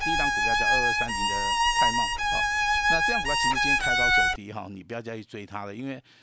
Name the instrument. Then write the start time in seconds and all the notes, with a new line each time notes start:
violin
0.00 G#5
1.08 A#5
2.18 G#5
3.25 A#5
3.55 G#5
3.80 F#5